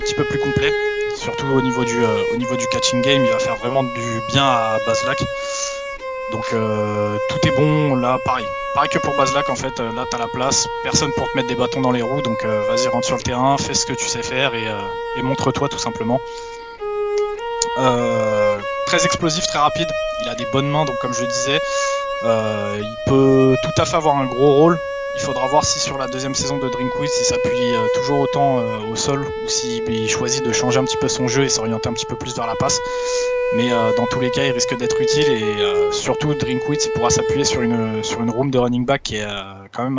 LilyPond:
\new Staff \with { instrumentName = "violin" } { \time 4/4 \tempo 4 = 50 gis'4 ais'4 c''4 cis''4~ | cis''4 c''2 cis''4 | ais'2 c''4 ais'4~ | ais'2 gis'8 ais'8 c''8 cis''8 |
dis''4 cis''2 dis''4 | cis''2 b'2 | a'2. b'4~ | b'4 a'8 gis'8 a'2 | }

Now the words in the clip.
petit peu plus complet. Surtout au niveau du, au niveau du catching game, il va faire vraiment du bien à Baslack. Donc euh, tout est bon là, pareil. Pareil que pour Baslac, en fait, euh, là tu as la place, personne pour te mettre des bâtons dans les roues, donc euh, vas-y, rentre sur le terrain, fais ce que tu sais faire et, montre-toi tout simplement. très explosif, très rapide, il a des bonnes mains, donc comme je le disais, il peut tout à fait avoir un gros rôle. Il faudra voir si sur la deuxième saison de Drinkwiz, il s'appuie toujours autant au sol ou s'il choisit de changer un petit peu son jeu et s'orienter un petit peu plus vers la passe. Mais euh, dans tous les cas, il risque d'être utile et euh, surtout Drinkwitz, il pourra s'appuyer sur une, sur une room de running back qui est euh, quand même